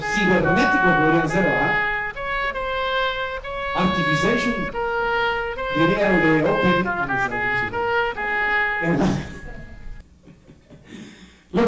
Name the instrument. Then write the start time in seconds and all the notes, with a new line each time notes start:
oboe
0.00 G#4
0.43 F#4
1.28 G#4
2.15 C#5
2.54 C5
3.43 C#5
4.73 A#4
5.56 C5
5.99 G#4
6.45 C5
6.84 F4
7.07 G4
7.30 G#4
7.71 A#4
8.15 G#4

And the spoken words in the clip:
cibernéticos podrían ser, ¿verdad? Artificial, diría el de Open. Ah, no, es anuncio. Lo